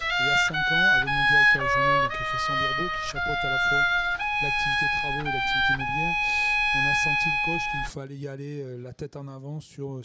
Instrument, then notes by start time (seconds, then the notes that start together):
oboe
0.00 F5
0.53 F#5
1.06 G#5
1.58 C#5
2.09 D#5
3.14 F5
4.18 G#5
5.24 G5
5.78 G#5